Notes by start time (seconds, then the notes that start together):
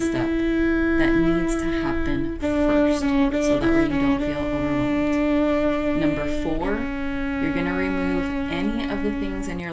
0.00 E4
2.41 D4
3.01 C#4
3.32 D4
3.61 E4
3.90 C#4
4.19 D4
6.61 C#4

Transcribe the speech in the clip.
step that needs to happen first so that way you don't feel overwhelmed. Number four, you're going to remove any of the things in your